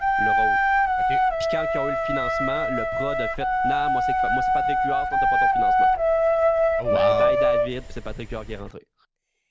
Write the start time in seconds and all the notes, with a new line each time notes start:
0.00 G5
0.87 F#5
1.30 E5
3.37 F#5
5.10 G5
5.52 F#5
5.96 E5
6.84 D5